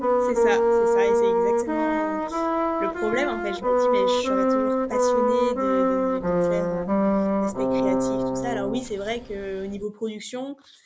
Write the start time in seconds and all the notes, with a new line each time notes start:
0.00 B3
0.34 A#3
1.66 D#4
2.31 E4
2.94 F4
3.61 B3
4.23 C4
4.89 B3
5.55 C4
6.22 F3
6.86 G3
7.54 C3